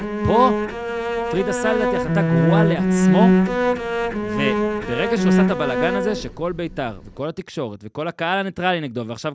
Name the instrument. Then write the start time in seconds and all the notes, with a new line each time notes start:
cello
0.00 G#3
0.69 A#3
1.37 B3
2.06 E3
2.78 F#3
3.46 B3
3.76 A#3
4.13 G#3
4.83 A#3
5.16 F#3
5.49 B3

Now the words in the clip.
פה פריד עשה לדעתי החלטה גרועה לעצמו, וברגע שהוא עשה את הבלגן הזה, שכל בית"ר וכל התקשורת וכל הקהל הניטרלי נגדו, ועכשיו